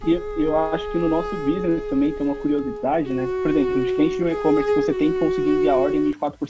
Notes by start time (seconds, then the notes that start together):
0.01 G#4
3.05 F#4
4.30 G#4
4.90 F#4